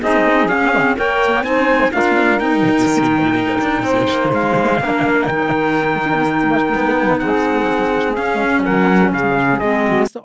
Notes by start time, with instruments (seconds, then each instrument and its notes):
0.00 cello C4, clarinet D#4, saxophone G#4, trumpet D#5
0.48 cello C#4, clarinet C#4, trumpet F5
0.75 clarinet C4
0.96 cello A#3, clarinet A#4, saxophone C#5, trumpet G5
1.43 cello C4, clarinet D#4, saxophone C5, trumpet G#5
1.92 cello D4, clarinet F4, saxophone A#4, trumpet F5
2.39 clarinet D#4, cello D#4, trumpet G5
2.86 cello D#3
3.34 cello D#4
3.60 cello D4
3.82 cello C4, saxophone C5
4.09 cello A#3
4.32 cello G#3, trumpet F5
4.80 cello A#3, clarinet D4, saxophone A#4
5.27 cello D#3, clarinet D#4, trumpet G5
6.74 cello B3
7.18 cello C4, saxophone G#4, trumpet F#5
8.14 clarinet C#4, cello C#4, trumpet F5
8.63 cello F#3, saxophone A#4, trumpet F#5
9.12 cello C#3, saxophone G#4, trumpet F5
9.59 cello G#3, clarinet C4, trumpet D#5
9.85 saxophone F#4